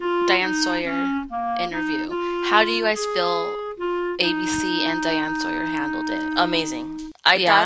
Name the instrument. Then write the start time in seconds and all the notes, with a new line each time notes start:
clarinet
0.00 F4
0.40 D#4
0.83 C#4
1.29 A#3
1.71 D#4
2.08 F4
2.93 G#4
3.77 F4
4.19 D#4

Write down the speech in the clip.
Diane Sawyer interview. How do you guys feel ABC and Diane Sawyer handled it? amazing. I Yeah.